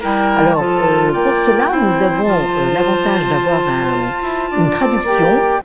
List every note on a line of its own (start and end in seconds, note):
0.00 0.57 G3
0.00 0.57 E4
0.00 0.56 A#4
0.00 0.54 G5
0.54 1.13 F3
0.54 1.68 F4
0.54 1.12 A4
0.54 1.10 A5
1.12 1.70 A#3
1.12 1.69 D5
1.12 2.23 G5
1.68 2.25 C4
1.68 2.24 E4
1.68 4.50 C5
2.23 3.94 F3
2.23 5.05 F4
2.23 5.04 A5
3.94 4.22 F4
4.22 4.50 E4
4.50 4.79 D4
4.50 5.62 D5
4.79 5.03 C4
5.03 5.59 A#3
5.03 5.62 G4
5.03 5.62 G5